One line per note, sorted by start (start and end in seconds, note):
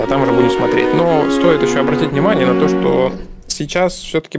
0.00 0.55 A#3
0.00 0.55 C#4
0.00 1.07 F#4
0.00 1.05 A#4
0.55 1.06 B3
0.55 1.07 D#4
1.06 1.59 C#4
1.06 1.58 C#4
1.06 2.12 F4
1.06 2.12 G#4
1.58 2.12 C#3
1.58 2.11 B3
2.12 3.18 F#3
2.12 3.20 A#3
2.12 3.17 C#4
2.12 3.17 F#4